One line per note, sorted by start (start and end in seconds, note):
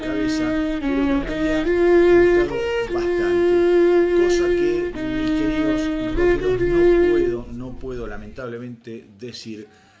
0.00 0.81 D#4
0.81 1.22 C#4
1.28 1.65 D#4
1.65 2.47 F4
2.49 2.88 A#4
2.88 4.94 F4
4.94 6.16 D#4
6.16 6.37 F4
6.39 6.58 F#4
6.58 7.40 F4